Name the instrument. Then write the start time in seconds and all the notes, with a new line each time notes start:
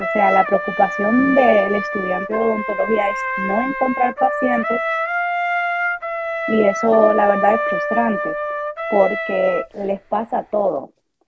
trumpet
0.00 E5
0.45 D5
2.32 C5
4.17 D5
4.63 E5
5.07 F5
6.01 E5
6.91 D5
8.76 E5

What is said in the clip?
O sea, la preocupación del estudiante de odontología es no encontrar pacientes y eso la verdad es frustrante porque les pasa todo.